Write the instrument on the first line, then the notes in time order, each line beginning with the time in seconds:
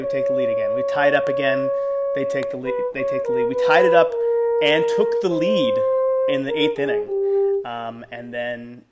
horn
0.00 C#5
2.63 B4
2.96 C#5
3.24 A#4
3.51 B4
4.09 A#4
5.28 C5
6.47 A#4
6.75 G#4
7.06 G4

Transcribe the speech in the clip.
would take the lead again. We tied up again. They take the lead. They take the lead. We tied it up and took the lead in the eighth inning. Um, and then